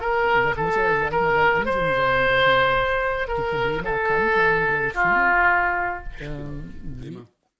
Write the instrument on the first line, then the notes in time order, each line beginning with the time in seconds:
oboe
0.00 A#4
0.56 A4
1.11 A#4
1.65 C5
3.27 A#4
3.84 A4
4.94 F4